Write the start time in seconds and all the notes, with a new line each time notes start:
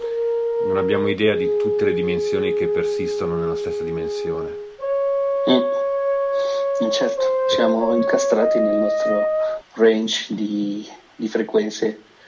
0.00 A#4
1.19 G#4
4.79 C#5
7.17 C5
7.79 C#5
8.37 D#5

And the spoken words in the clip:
non abbiamo idea di tutte le dimensioni che persistono nella stessa dimensione. Mm. Certo, siamo incastrati nel nostro range di, di frequenze